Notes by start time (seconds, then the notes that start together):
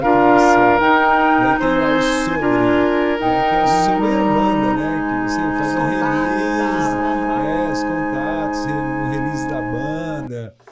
0.00 D4 F4 A#4 F5
0.79 D#4 G5
1.59 C4 C5 G#5
2.38 D4 F4 A#4
3.18 D#4 G5
3.98 G3 A#5
4.75 G#3 C5 G#5